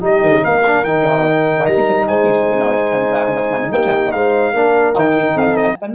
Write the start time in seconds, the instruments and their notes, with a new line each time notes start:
0.00 tuba G3, trombone D#4, horn G4, trumpet D#5
0.20 tuba D#3
0.43 tuba A#3, horn A#4, trumpet F5
0.66 trombone D4
0.83 tuba D#3, trombone D#4, trumpet G5
1.66 tuba G3, trumpet A#5
2.07 tuba G#3, horn C5, trumpet G#5
3.72 tuba A#3, horn G4, trumpet G5
4.11 tuba G#3, horn C5, trumpet F5
4.52 tuba A#3, trombone D4, horn A#4
4.93 tuba D#3, trombone D#4, trumpet G5
5.34 tuba C4, horn A4, trumpet F5
5.56 trumpet D#5